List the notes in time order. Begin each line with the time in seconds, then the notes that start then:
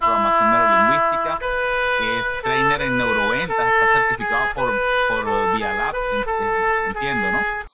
0.00 E4
1.40 B4
2.43 A4
2.78 B4
3.48 A4
4.19 G#4
4.57 B4
5.25 A4
5.59 G#4
5.92 B4
6.26 A4
6.94 G#4